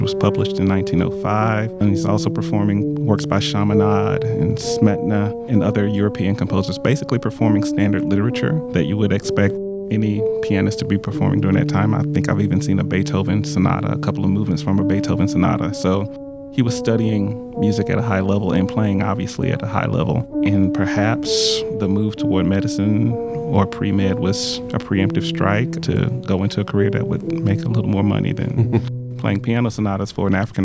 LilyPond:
\new Staff \with { instrumentName = "tuba" } { \time 4/4 \tempo 4 = 65 g4. fis8 e4 d4 | a4 ais4 b4 cis'4 | d'4 b4 g4 a4 | d1 |
d'4 cis'4 b4 ais4 | b4 cis'4 d'4 a4 | d'4 ais4 b4 e4 | fis4 g8 e8 fis4 b,4 | }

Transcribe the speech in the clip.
was published in 1905. And he's also performing works by Chaminade and Smetana and other European composers, basically performing standard literature that you would expect any pianist to be performing during that time. I think I've even seen a Beethoven sonata, a couple of movements from a Beethoven sonata. So he was studying music at a high level and playing obviously at a high level. And perhaps the move toward medicine or pre med was a preemptive strike to go into a career that would make a little more money than playing piano sonatas for an African